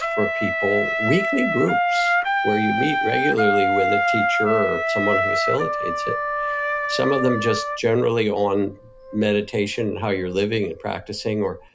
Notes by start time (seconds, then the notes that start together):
0.00 E5
1.67 F5
2.24 G5
3.37 F5
4.46 E5
5.58 D5
7.80 C5